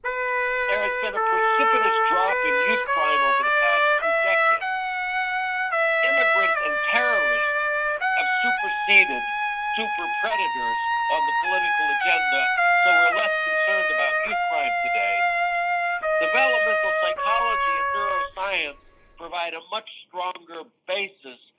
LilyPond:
\new Staff \with { instrumentName = "trumpet" } { \time 4/4 \tempo 4 = 105 b'2 a'2 | b'4 cis''4 d''4 e''4 | fis''2 e''4. d''8~ | d''2 fis''4 gis''4~ |
gis''2 ais''2 | gis''4 fis''4 f''4 dis''4~ | dis''4 f''2. | dis''2 cis''2 | }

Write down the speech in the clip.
There has been a precipitous drop in youth crime over the past two decades. Immigrants and terrorists have superseded super predators on the political agenda, so we're less concerned about youth crime today. Developmental psychology and neuroscience provide a much stronger basis